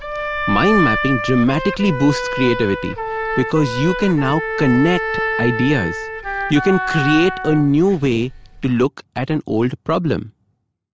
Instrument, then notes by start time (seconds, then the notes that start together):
oboe
0.00 D5
1.47 C5
1.78 B4
2.95 A4
3.53 B4
4.16 A4
6.23 G4
6.53 F#4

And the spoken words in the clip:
Mind mapping dramatically boosts creativity because you can now connect ideas. You can create a new way to look at an old problem.